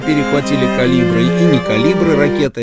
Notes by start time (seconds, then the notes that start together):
0.00 G#3 C4 C5 F5
0.40 G3 D#5
0.80 F3 F4 D5
1.23 G#4
1.63 G3 G4 A#4
2.08 F4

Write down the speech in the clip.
перехватили калибры, и не калибры ракеты